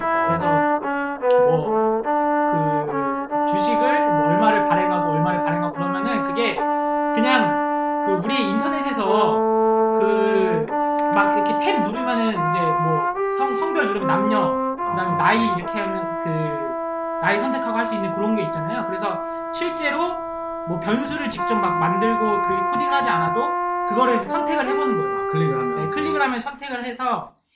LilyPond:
\new Staff \with { instrumentName = "trombone" } { \time 4/4 \tempo 4 = 73 e'8 d'8 cis'8 b8 a8 d'4 cis'8 | d'2. cis'4 | d'2 cis'4 a4~ | a4 d'4. e'8 f'4 |
g'4 c'4 f'4 e'4~ | e'1~ | e'2 f'2~ | f'4. d'8 g'2 | }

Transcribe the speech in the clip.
어. 그래서 뭐 그 주식을 뭐 얼마를 발행하고 얼마를 발행하고 그러면은 그게 그냥 그 우리 인터넷에서 그 막 이렇게 탭 누르면은 이제 뭐 성, 성별 누르면 남녀 그다음에 아, 나이 이렇게 하면 그 나이 선택하고 할 수 있는 그런 게 있잖아요. 그래서 실제로 뭐 변수를 직접 막 만들고 그렇게 코딩을 하지 않아도 그거를 선택을 해보는 거예요. 아, 클릭을 하면 네, 클릭을 하면 선택을 해서